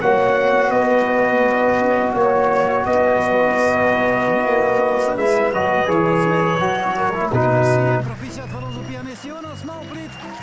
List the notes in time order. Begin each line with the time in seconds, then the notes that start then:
0.00 A#3 F#4 C#5 F#5
0.69 B3 B4 D#5
2.13 A#3 C#5
2.85 B3 B4 D#5
4.46 A#3
5.16 G#3 E4 E5
5.53 F#3 F#4 D#5
5.86 E3 G#4 C#5
6.59 F#3 F#4
6.96 A#4
7.13 E4
7.32 B2 D#4 F#4 B4